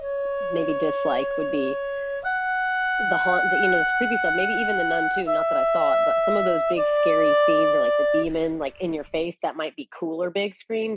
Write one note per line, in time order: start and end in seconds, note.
0.00 2.23 C#5
2.23 5.23 F#5
5.25 6.75 E5
6.75 8.25 D5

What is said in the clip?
maybe dislike would be the haunt, the, you know, this creepy stuff. Maybe even the nun 2. Not that I saw it, but some of those big scary scenes or like the demon like in your face that might be cooler big screen.